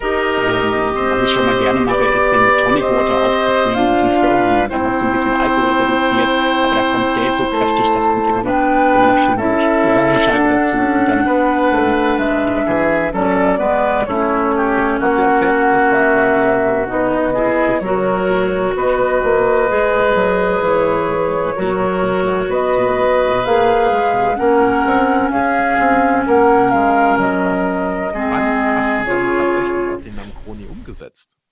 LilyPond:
<<
  \new Staff \with { instrumentName = "flute" } { \time 4/4 \tempo 4 = 64 dis''2 d''4 dis''4 | f''4 g''2. | a''4 g''4 e''4 fis''4~ | fis''4 e''4 d''4 cis''4 |
fis''4 e''4 dis''4 cis''4 | dis''2 cis''2 | dis''4 f''4 fis''4 f''4 | fis''8 f''8 dis''2 cis''4 | }
  \new Staff \with { instrumentName = "oboe" } { \time 4/4 ais'4 c''4 d''4 c''4~ | c''8 b'8 c''2.~ | c''4 b'4 a'2 | b'4. gis'8 a'8 b'8 e'8 g'8 |
fis'2~ fis'8 gis'8 ais'4 | b'2. ais'4 | b'2 ais'4 gis'4 | ais'2 gis'2 | }
  \new Staff \with { instrumentName = "clarinet" } { \time 4/4 g'1 | f'4 e'2.~ | e'4 d'4 e'4 d'4~ | d'2 cis'8 b8 cis'4~ |
cis'2 dis'8 e'8 fis'4~ | fis'4 gis'2 fis'4~ | fis'4 gis'4 cis'2~ | cis'2 c'4 f'4 | }
  \new Staff \with { instrumentName = "bassoon" } { \time 4/4 dis'4 c'4 b4 c'4 | d'4 c'2. | a4 b4 cis'4 d'8 cis'8 | b8 a8 gis8 e8 fis8 gis8 a4 |
ais2 b4 fis4 | b8 ais8 gis8 fis8 e4 fis4 | b4 ais8 gis8 ais8 c'8 cis'8 c'8 | ais8 gis8 fis4 gis4 cis4 | }
>>